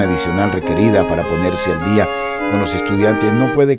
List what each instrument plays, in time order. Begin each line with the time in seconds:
0.00 tuba A#3, trombone C#4, violin A#4, trumpet F#5
0.60 tuba C4, trombone D#4, violin G#4, trumpet G#5
1.20 tuba G#3, trombone G#4, violin C5
1.79 tuba C#4, violin C#5, trumpet F5
2.38 tuba D4, violin B4
2.69 violin A#4
2.98 tuba D#4, trombone G4, trumpet G5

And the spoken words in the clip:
adicional requerida para ponerse al día con los estudiantes no puede